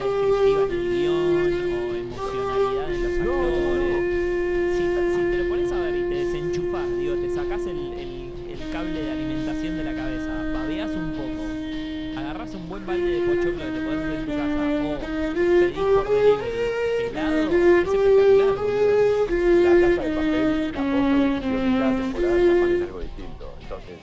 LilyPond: \new Staff \with { instrumentName = "viola" } { \time 4/4 \tempo 4 = 84 g'4 f'2 g'4 | f'1~ | f'1 | dis'1~ |
dis'2 f'4 dis'4 | d'4 dis'8 f'8 g'8 gis'8 ais'4 | dis'8 f'8 g'4 gis'4 f'4 | dis'4 cis'4 c'4 f'4 | }